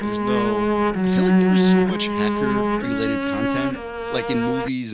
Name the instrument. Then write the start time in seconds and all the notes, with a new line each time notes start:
cello
0.00 G#3
0.94 F#3
1.90 G#3
2.81 C#4
3.74 A#3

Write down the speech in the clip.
There's no I feel like there was so much hacker related content, like in movies